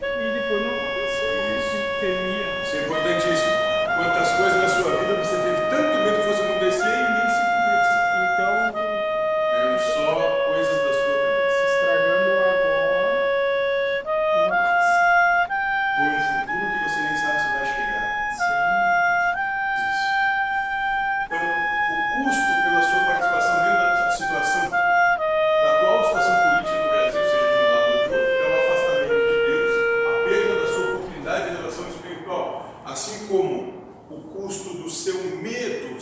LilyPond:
\new Staff \with { instrumentName = "clarinet" } { \time 4/4 \tempo 4 = 62 cis''2. dis''4 | f''4 dis''2 f''4~ | f''4 dis''4. cis''4.~ | cis''2~ cis''8 dis''8 f''4 |
g''4 gis''2 f''4 | g''2 gis''4 g''4 | f''4 g''8 f''8 dis''4 f''8 dis''8 | d''4 c''4 ais'2 | }